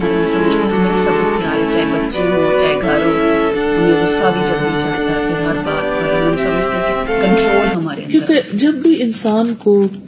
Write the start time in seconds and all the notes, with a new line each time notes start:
0.00 A3 C#4 E4 A4
0.33 G#3
0.69 F#3 D4 F#4
1.05 G#3
1.41 A3 C#4 E4
2.11 B3 F#4 B4 D5
2.81 C#4 E4 A4 E5
3.52 D4 F#5
4.22 D3
4.96 D4
5.64 B3 G4 D5
6.33 C4 E5
7.06 A3 A4 F5